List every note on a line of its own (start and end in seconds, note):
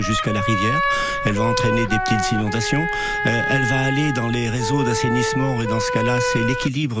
0.00 0.25 D#5
0.25 1.32 C#5
1.34 1.88 B4
1.88 2.42 F#4
2.45 4.58 G#4
4.58 5.64 A4
5.64 6.68 B4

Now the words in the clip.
jusqu'à la rivière, elle va entraîner des petites inondations, euh, elle va aller dans les réseaux d'assainissement, et dans ce cas-là, c'est l'équilibre